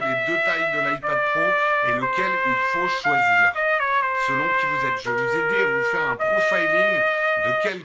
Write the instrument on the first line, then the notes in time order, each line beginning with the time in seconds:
trumpet
0.00 E5
1.02 D5
2.01 C5
3.03 F5
3.54 D#5
3.79 C#5
4.02 C5
5.05 A#4
6.19 D#5